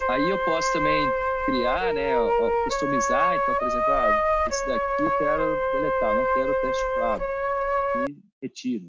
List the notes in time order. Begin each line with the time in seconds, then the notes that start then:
0.00 C5
1.81 A#4
2.69 C#5
3.59 D#5
4.49 C#5
5.37 C5
7.18 C#5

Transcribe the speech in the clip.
Aí eu posso também criar, né, customizar. Então, por exemplo, ah, esse daqui eu quero deletar, não quero o teste Fab. E retiro.